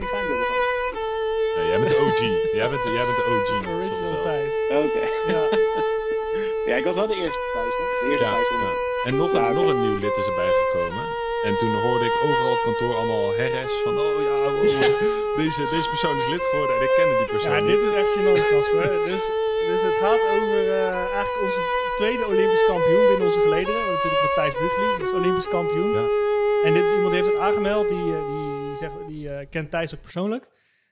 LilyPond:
\new Staff \with { instrumentName = "violin" } { \time 4/4 \tempo 4 = 66 b'4 a'2 b'4 | a'1 | b'2 g'4 c''4 | ais'2. gis'4~ |
gis'4 ais'4 c''4 gis'4~ | gis'4 a'2 b'4~ | b'8 a'8 b'8 gis'8 cis''4 b'8 fis'8 | gis'1 | }